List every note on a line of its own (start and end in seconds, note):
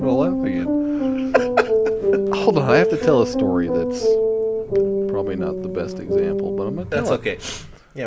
0.00 0.65 C4
0.65 0.99 D4
0.99 1.32 C4
1.35 1.66 B3
1.66 2.00 A3
2.01 2.66 G3
2.66 3.00 A3
3.00 3.32 B3
3.32 3.66 C4
3.67 4.00 B3
4.00 4.67 A3
4.70 5.36 G3
5.36 6.04 F#3
6.08 6.76 G3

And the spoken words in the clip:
to laugh again. Hold on. I have to tell a story that's probably not the best example, but I'm to tell That's it. okay. Yeah.